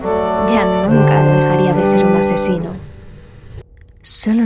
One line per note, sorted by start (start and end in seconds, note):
0.00 0.87 F#3
0.00 0.86 A3
0.00 0.86 A4
0.00 0.88 D5
0.86 1.73 D3
0.86 2.62 D4
0.86 1.29 G4
0.86 1.74 C5
1.30 1.73 F#4
1.73 2.59 G3
1.73 2.59 G4
1.73 2.60 B4